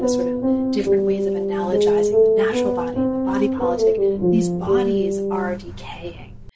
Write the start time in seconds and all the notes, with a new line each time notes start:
0.00 B3
0.42 C4
0.84 G3
1.71 G#3
2.11 A3
2.52 B3
2.95 C4
3.59 B3
3.77 A3
3.97 G3
4.21 F3
4.65 G3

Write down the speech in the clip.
the sort of different ways of analogizing the natural body and the body politic. These bodies are decaying.